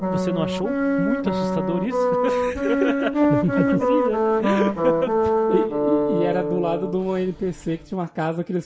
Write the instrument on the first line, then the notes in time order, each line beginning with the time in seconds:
bassoon
0.00 F#3
0.62 C#4
1.23 F#3
1.89 B3
2.54 C#4
3.13 D4
3.47 C#4
3.78 B3
4.11 A3
4.42 G3
4.75 E3
5.06 A3
5.68 D3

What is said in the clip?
Você não achou muito assustador isso? Como assim, né? E, e- e era do lado de uma NPC que tinha uma casa que eles